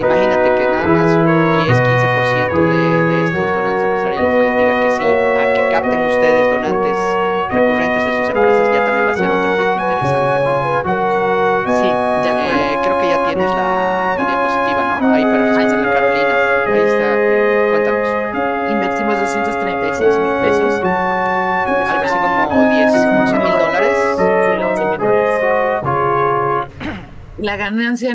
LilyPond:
<<
  \new Staff \with { instrumentName = "trumpet" } { \time 4/4 \tempo 4 = 72 b'4. cis''8 dis''4 cis''4~ | cis''4 dis''4 e''4 dis''4 | cis''4 dis''4 f''4 fis''8. gis''16~ | gis''4 fis''4 gis''2 |
ais''4 gis''4 fis''4 f''4 | dis''2 f''2 | fis''4 a''4 gis''8 a''8 gis''8 fis''8 | e''4 dis''8 e''16 fis''16 dis''4 cis''4 | }
  \new Staff \with { instrumentName = "horn" } { \time 4/4 fis'4 gis'8 ais'8 b'2 | ais'4 b'4 cis''4 b'4 | ais'4 b'2 ais'8. b'16 | cis''8. b'16 ais'4 dis''4 cis''4~ |
cis''2 dis''4 cis''4 | c''2 cis''2~ | cis''2. dis''4~ | dis''8 cis''4 c''16 ais'16 c''4 gis'4 | }
  \new Staff \with { instrumentName = "trombone" } { \time 4/4 dis'4 e'4 fis'4 gis'4 | fis'1~ | fis'2 gis'4 cis'8 fis'8~ | fis'8 f'8 fis'2 f'4 |
fis'4 f'4 dis'16 gis'4.~ gis'16~ | gis'1 | cis'4 fis'4. f'8 dis'4 | e'8 gis'8 a'8 dis'8 gis'8 fis'8 f'4 | }
  \new Staff \with { instrumentName = "tuba" } { \time 4/4 b4 e4 b,4 e4 | fis4 b4 ais4 b4 | fis4 b4 gis4 fis4 | cis4 fis4 b4 cis'4 |
fis4 cis'4 c'4 cis'4 | gis2 cis'2 | a8 gis8 fis4 cis'4 c'4 | cis'4 fis4 gis4 cis4 | }
>>